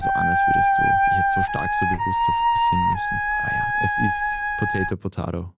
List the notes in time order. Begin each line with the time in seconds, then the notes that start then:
0.00 G5
1.46 G#5
1.97 A#5
2.94 G#5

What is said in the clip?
so an, als würdest du dich jetzt so stark, so bewusst so fokussieren müssen. Aber ja, es ist Potato, Potato.